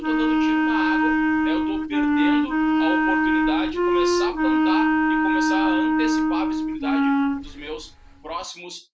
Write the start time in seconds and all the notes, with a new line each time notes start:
0.00 D#4
1.89 D4
2.47 D#4
3.73 F4
4.33 D#4
6.78 C#4